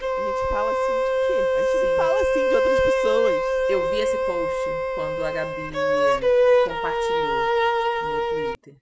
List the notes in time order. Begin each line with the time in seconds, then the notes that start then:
0.00 C5
5.74 C#5
6.21 B4
6.69 A#4